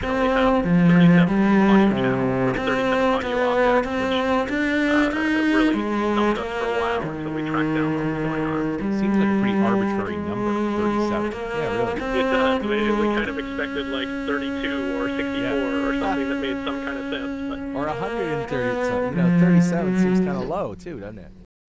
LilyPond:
\new Staff \with { instrumentName = "cello" } { \time 4/4 \tempo 4 = 94 c'4 f4 g4 c4 | c'4 b4 c'4 d'4 | dis'4 gis4 ais4 dis4~ | dis4.~ dis16 g2 gis16~ |
gis4.~ gis16 ais4 c'4 gis16~ | gis8. cis'2.~ cis'16~ | cis'1 | ais4 b4 f4 fis4 | }